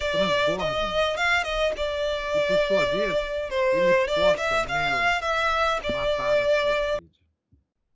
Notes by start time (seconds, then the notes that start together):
0.00 D5
0.59 D#5
1.16 F5
1.43 D#5
1.77 D5
3.50 C5
4.07 D5
4.37 E5
4.68 F5
5.21 E5
5.83 D5